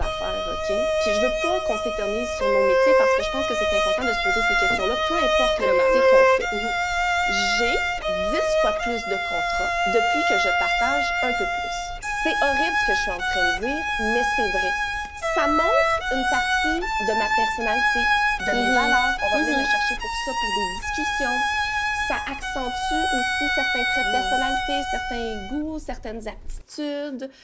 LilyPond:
\new Staff \with { instrumentName = "violin" } { \time 4/4 \tempo 4 = 75 dis''2. c''4 | dis''4 f''4 dis''4 c''4 | f''2 dis''4 f''4~ | f''2. gis''4~ |
gis''8 fis''8 gis''2 e''4 | fis''4 a''4 gis''4 fis''4 | gis''4 ais''4 gis''2 | fis''1 | }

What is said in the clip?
affaires, OK? Puis je veux pas qu'on s'éternise sur nos métiers parce que je pense que c'est important de se poser ces questions-là, peu importe le métier qu'on fait. J'ai 10 fois plus de contrats depuis que je partage un peu plus. C'est horrible ce que je suis en train de dire, mais c'est vrai. Ça montre une partie de ma personnalité, de mes valeurs. On va venir me chercher pour ça, pour des discussions. Ça accentue aussi certains traits de personnalité, certains goûts, certaines aptitudes.